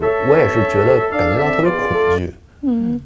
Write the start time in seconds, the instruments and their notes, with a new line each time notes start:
0.00 tuba A3, trombone A4, horn C#5, trumpet E5
0.29 tuba B3
0.53 tuba C#4
0.86 tuba A3
1.10 tuba D4, horn D5, trumpet F5
1.38 tuba C4, trumpet E5
1.63 tuba B3, trombone F4, horn G#4, trumpet D5
1.92 tuba A3, horn A4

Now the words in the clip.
我也是觉得感觉到特别恐惧，嗯。